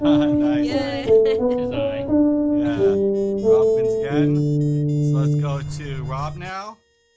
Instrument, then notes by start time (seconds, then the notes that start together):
tuba
0.00 D4
0.71 C#4
1.06 A3
1.39 B3
1.73 C#4
2.08 D4
2.76 G3
3.42 A3
4.10 D3